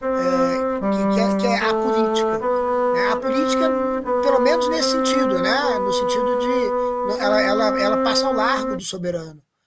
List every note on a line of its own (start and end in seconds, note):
0.01 0.80 C4
0.80 1.59 G3
1.59 2.39 A3
2.40 3.20 B3
3.21 4.01 C4
4.04 4.79 B3
4.79 5.59 C4
5.60 7.18 B3
7.18 8.78 C4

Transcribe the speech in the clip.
é, que, que, é, que é apolítica. Né? A política, pelo menos nesse sentido, né? no sentido de ela, ela, ela passa ao largo do soberano.